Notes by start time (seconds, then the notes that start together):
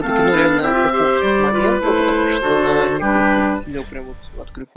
0.00 A3 C4 A4 F5
0.29 B3 D4
0.59 C4 E4 G4 E5
0.72 F4
0.92 G4 C5
1.20 G3 D5
1.51 F4 B4
1.80 A3 E4 C5
2.40 D3 F#4 A4
2.99 G3 D4 G4 B4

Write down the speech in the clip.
Это кино реально какого-то момента, потому что на некоторых сценах я сидел прям вот открыв